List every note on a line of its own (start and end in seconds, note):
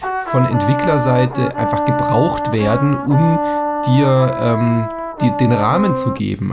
0.03 0.26 F#4
0.26 0.51 E4
0.51 1.29 D4
1.32 1.53 C#4
1.53 2.57 D4
2.57 3.09 C#4
3.11 4.15 D4
4.15 5.17 E4
5.17 5.68 D4
5.68 6.20 C4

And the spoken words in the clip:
von Entwicklerseite einfach gebraucht werden, um dir ähm, die, den Rahmen zu geben.